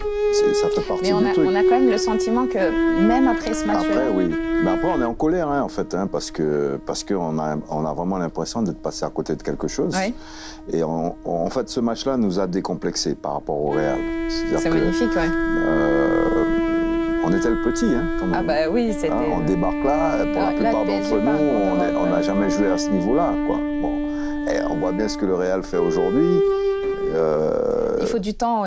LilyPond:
\new Staff \with { instrumentName = "viola" } { \time 4/4 \tempo 4 = 70 gis'4 fis'2 e'4 | dis'4 e'4 dis'2~ | dis'1~ | dis'1 |
e'1~ | e'2 d'2~ | d'1~ | d'2 g'2 | }